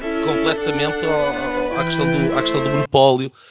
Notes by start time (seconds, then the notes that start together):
0.00 C#4 E4 A4 E5
0.56 D4 F#5
1.15 B3 B4
1.70 E3 E4 G5
2.29 A3 C5 E5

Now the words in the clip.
completamente à questão do, à questão do monopólio